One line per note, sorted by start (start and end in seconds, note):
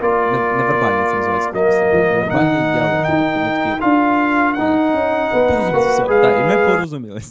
0.00 1.52 A#3
0.00 1.53 F4
0.00 5.31 A#4
0.00 1.53 D5
1.52 1.90 F#3
1.52 2.26 A#3
1.52 2.29 D#5
1.92 2.30 F3
2.26 3.07 D#3
2.26 3.78 D#4
2.26 3.04 F#5
3.04 3.82 D#4
3.04 3.80 G5
3.80 4.57 D4
3.80 4.56 F4
3.80 4.53 F5
4.53 4.93 D#4
4.53 5.73 D#4
4.53 6.05 F#5
4.93 5.31 C#4
5.31 5.71 B3
5.31 6.83 B4
5.72 6.08 A#3
5.72 6.07 F#4
6.07 6.84 G#3
6.07 6.83 G#4
6.07 6.84 F5